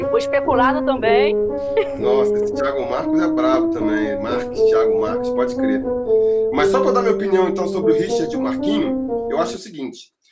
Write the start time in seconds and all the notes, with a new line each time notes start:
0.00 C#4
0.50 C4
1.03 G#3
1.48 C#4
1.99 G#3
2.53 C#4
3.02 D#4
3.52 E4
3.80 D#4
4.02 C#4
4.29 B3
4.56 A3
5.07 B3
5.56 C4
5.84 B3
6.05 A3
6.57 G3
7.81 A3
8.08 A#3
8.33 C4
8.59 D4
8.83 C4
9.08 A#3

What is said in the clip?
Foi especulado também. Nossa, esse Thiago Marcos é brabo também. Marques, Thiago Marques, pode crer. Mas só para dar minha opinião, então, sobre o Richard e o Marquinho, eu acho o seguinte: